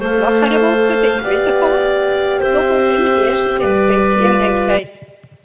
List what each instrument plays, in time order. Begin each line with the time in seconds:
0.00 double bass A3, horn A4, clarinet C5, oboe F5
1.21 double bass B3, horn G4, clarinet D5
2.39 double bass C4, clarinet C5, oboe E5
3.60 double bass G3, clarinet B4, oboe D5
4.19 horn F4